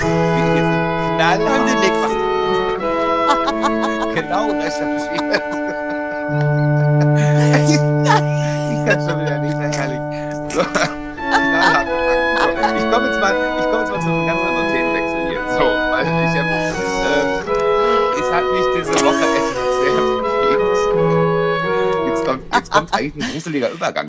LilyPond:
<<
  \new Staff \with { instrumentName = "oboe" } { \time 4/4 \tempo 4 = 86 b'2 cis''4 dis''4 | e''4 cis''4 fis''2~ | fis''1~ | fis''1 |
a''4 gis''4 fis''2 | gis''2 fis''4 gis''4 | fis''4 e''4 dis''4 cis''4 | dis''4 e''8 dis''8 cis''2 | }
  \new Staff \with { instrumentName = "saxophone" } { \time 4/4 gis'2 a'2 | b'4 a'2.~ | a'1~ | a'1~ |
a'4 b'4 cis''4 b'4~ | b'1 | ais'4 b'2 gis'8 ais'8 | b'2. ais'4 | }
  \new Staff \with { instrumentName = "horn" } { \time 4/4 e'2. fis'4 | e'2 d'2~ | d'1~ | d'1 |
e'2. dis'4 | e'2 dis'4 e'8 dis'8 | cis'4 gis'4 fis'4 e'4 | fis'4 gis'2 fis'8 e'8 | }
  \new Staff \with { instrumentName = "double bass" } { \time 4/4 e2 a4 gis8 fis8 | gis4 a4 d'2~ | d'4 d2.~ | d2. d'4 |
cis'4 b4 a4 b4 | e8 fis8 gis4 b4 e4 | fis4 gis8 ais8 b4 cis'4 | b8 a8 gis8 fis8 e4 fis4 | }
>>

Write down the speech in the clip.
wir, hier sind knallharte. Fakten. genau recherchiert. ich kann schon wieder nicht mehr herrlich. So, knallharte Fakten. So, ich komme jetzt mal, ich komme jetzt mal zu einem ganz anderen Themenwechsel hier. So, weil ich habe, ähm, es hat mich diese Woche etwas sehr bewegt. Jetzt kommt, jetzt kommt eigentlich ein gruseliger Übergang.